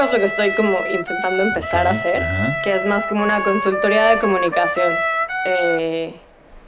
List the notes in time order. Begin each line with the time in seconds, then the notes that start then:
0.00 E5
1.06 F#5
1.61 E5
3.17 C#5
3.71 D5
4.21 C#5
4.51 D5
4.75 E5
5.28 F#5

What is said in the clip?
es lo que estoy como intentando empezar a hacer, ajá. que es más como una consultoría de comunicación. Eh,